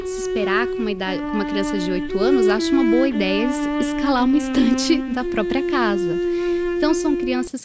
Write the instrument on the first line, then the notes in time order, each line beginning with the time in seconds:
viola
0.00 F#4
1.06 D4
2.09 F#4
2.58 E4
3.12 D4
4.14 C4
5.20 F4